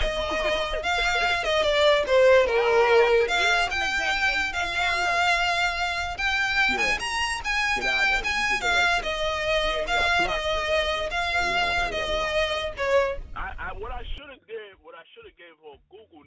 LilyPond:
\new Staff \with { instrumentName = "violin" } { \time 4/4 \tempo 4 = 146 dis''2 f''4. dis''8 | d''4 c''4 ais'2 | f''4 g''2 f''4~ | f''2. g''4~ |
g''8 gis''8 ais''4 gis''4 g''4 | gis''4 f''4 dis''2 | f''4 dis''2 f''4~ | f''4 dis''2 cis''4 | }